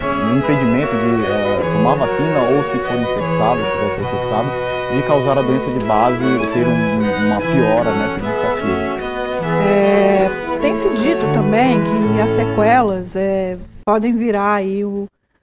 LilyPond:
<<
  \new Staff \with { instrumentName = "violin" } { \time 4/4 \tempo 4 = 150 e''2. dis''4 | cis''2. dis''4 | cis''2 dis''2~ | dis''2~ dis''8 e''4 fis''8 |
gis''16 a''16 gis''4 fis''4 gis''4 fis''8~ | fis''8 e''2 dis''4 e''8~ | e''8 dis''8. cis''16 b'4 cis''4.~ | cis''8 b'4. a'2 | }
  \new Staff \with { instrumentName = "saxophone" } { \time 4/4 cis''4 b'4 cis''4. b'8~ | b'4 ais'4 cis''4. b'8~ | b'4 ais'4 b'2~ | b'2.~ b'8 cis''8~ |
cis''8 b'2. a'8~ | a'8 gis'4 fis'2 gis'8~ | gis'8 fis'4. e'4. fis'8~ | fis'4 e'2. | }
  \new Staff \with { instrumentName = "cello" } { \time 4/4 gis'2 fis'2 | gis'4 fis'2. | gis'4 fis'2.~ | fis'2~ fis'8 e'4.~ |
e'4. dis'4 e'8 dis'8 cis'8~ | cis'8 b4 cis'4 b4.~ | b8 a4 b4 a4.~ | a4 gis4 cis'2 | }
  \new Staff \with { instrumentName = "double bass" } { \time 4/4 cis'4 gis4 ais4 b4 | e4 fis4 ais4 b4 | e4 fis4 b,2~ | b,4. a4 gis4 a8~ |
a8 e4 b4 e4 fis8~ | fis8 gis4 a4 b4 e8~ | e8 fis4 gis4 a8 gis8 fis8 | d4 e4 a,2 | }
>>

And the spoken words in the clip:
nenhum impedimento de uh, tomar vacina ou se for infectado, se vier ser infectado, de causar a doença de base ter um, uma piora né, significativa. É, tem se dito também que as sequelas é, podem virar aí o,